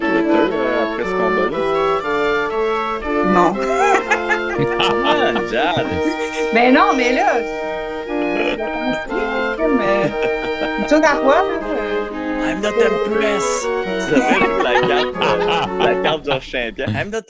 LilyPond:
<<
  \new Staff \with { instrumentName = "oboe" } { \time 4/4 \tempo 4 = 119 a'8 b'8 cis''4 d''4 e''4 | f''4 e''4 d''4 e''4 | f''4 d''2 g''4~ | g''1 |
gis''4 g''4 f''4 d''4 | g''2 dis''4 c''4 | gis'4 dis''4 e''4 fis''4~ | fis''8 e''8 dis''4 cis''8 b'8 a'4 | }
  \new Staff \with { instrumentName = "viola" } { \time 4/4 e'4 a'2 b'8 cis''8 | d''4 cis''4 a'8 b'8 c''4~ | c''4 ais'2.~ | ais'1~ |
ais'2 c''4 ais'4~ | ais'2 g'4 gis'4 | dis'4 c''4 cis''4. ais'8 | b'8 cis''8 fis'4 gis'4 fis'4 | }
  \new Staff \with { instrumentName = "horn" } { \time 4/4 cis'8 d'8 e'4 fis'4 g'4 | a'2 f'4 g'4 | f'2. dis'4~ | dis'1 |
f'4 dis'4 c'4 f'4 | dis'1 | c'4 gis'2 fis'8 e'8 | dis'8 cis'8 b4 gis4 cis'4 | }
  \new Staff \with { instrumentName = "bassoon" } { \time 4/4 a2 fis4 e4 | d4 a4 d'4 c'8 ais8 | a4 ais4 ais,4 dis4~ | dis2. dis'4 |
d'4 dis'4 a4 ais4 | dis4 dis'4 dis4 gis4~ | gis2 cis'8 b8 ais8 fis8 | gis8 ais8 b4 f4 fis4 | }
>>